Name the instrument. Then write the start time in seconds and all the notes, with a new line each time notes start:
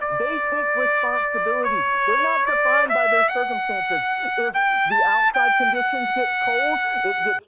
trumpet
0.00 D5
1.63 C#5
2.45 D5
2.88 E5
3.28 F#5
4.53 G5
4.90 A5
5.33 G5
5.75 F#5